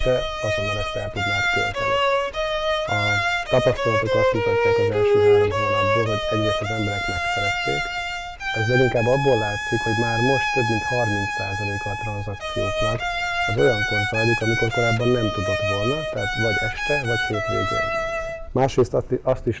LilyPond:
\new Staff \with { instrumentName = "violin" } { \time 4/4 \tempo 4 = 104 dis''2 f''4 cis''4 | dis''4 f''4 dis''8 cis''8 c''8 ais'8~ | ais'8 gis'4 cis''4 dis''4 f''8~ | f''2~ f''8 g''4 gis''8~ |
gis''1~ | gis''4. dis''4 f''4 fis''8~ | fis''8 gis''8 fis''8 f''8 dis''2 | fis''4 gis''8 fis''8 e''2 | }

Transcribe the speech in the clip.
te azonnal ezt el tudnád költeni. A tapasztalatok azt mutatják az első három hónapból, hogy egyrészt az emberek megszerették, ez leginkább abból látszik, hogy már most több mint 30%-a a tranzakcióknak az olyankor zajlik, amikor korábban nem tudott volna, tehát vagy este, vagy hétvégén. Másrészt azt is